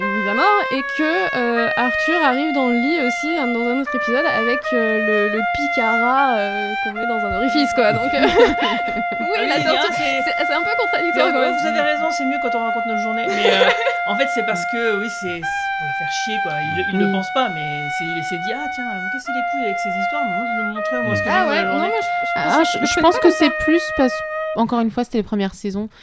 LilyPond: \new Staff \with { instrumentName = "trumpet" } { \time 4/4 \tempo 4 = 78 c''4 cis''4 dis''4 f''4~ | f''4 d''4 dis''4 f''4 | g''4 f''2.~ | f''1~ |
f''1 | g''2 fis''2~ | fis''4 f''2 dis''4 | f''2 dis''2 | }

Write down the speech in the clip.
une mise à mort et que euh, Arthur arrive dans le lit aussi dans un autre épisode avec le, le pic à rat euh, qu'on met dans un orifice quoi. Donc euh, oui, Ah oui, ah, c'est- un peu contradictoire quand ouais, vous avez raison, c'est mieux quand on raconte nos journées. Mais euh, en fait, c'est parce que, oui, c'est pour la faire chier, quoi. Il, il Oui. le pense pas, mais il s'est dit, ah tiens, elle me casser les couilles avec ces histoires? Moi, je le montrais, moi, ce que Ah ouais, la non, moi je, je Ah, pensais- je, pense pas que comme c'est plus parce encore une fois, c'était les premières saisons.